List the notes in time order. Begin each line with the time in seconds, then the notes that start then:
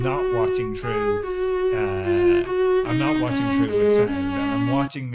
0.00 F#4
0.83 G#4
1.23 F#4
2.04 F4
2.45 F#4
2.85 D#4
3.26 C#4
3.68 G#3
4.07 C#4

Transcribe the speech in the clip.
not watching True. Uh, I'm not watching True with sound, and I'm watching